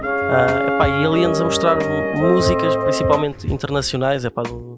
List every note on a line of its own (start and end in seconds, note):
0.00 1.10 C#4
0.00 2.18 C#4
0.00 1.09 G#4
0.00 1.11 F5
1.11 2.17 G3
1.11 2.19 A#4
1.11 3.30 D#5
2.17 3.26 A3
2.17 3.27 C4
2.17 3.28 C5